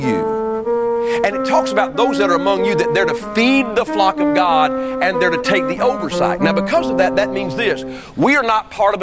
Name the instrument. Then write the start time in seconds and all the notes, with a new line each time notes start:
bassoon
0.00 A3
0.63 A#3
1.30 C4
1.92 C#4
2.56 A#3
3.20 G#3
3.86 D#4
4.15 D4
4.47 C4
5.11 B3
5.44 C4
5.76 G#3
6.10 F3
6.38 G3
6.74 C3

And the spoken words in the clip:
you. And it talks about those that are among you that they're to feed the flock of God and they're to take the oversight. Now, because of that, that means this we are not part of